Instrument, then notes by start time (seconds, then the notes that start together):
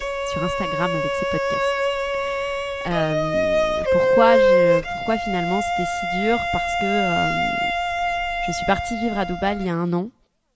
violin
0.00 C#5
2.91 D#5
3.85 C5
4.83 F5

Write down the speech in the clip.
sur Instagram avec ces podcasts. Euh, pourquoi, finalement c'était si dur? Parce que euh, je suis partie vivre à Dubaï il y a un an.